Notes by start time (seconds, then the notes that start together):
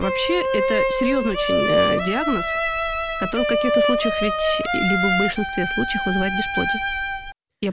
0.01 C5
1.33 D5
1.99 E5
3.35 D5
4.00 D#5
4.65 F5
5.35 G5